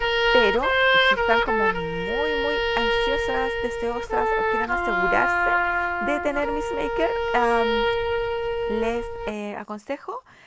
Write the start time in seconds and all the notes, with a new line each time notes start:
0.00 A#4
0.62 C5
1.16 A#4
1.46 A4
1.73 A#4
4.09 A4
4.67 F4
6.42 A#4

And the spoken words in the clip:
pero si están como muy, muy ansiosas, deseosas o quieren asegurarse de tener Miss Maker, les eh, aconsejo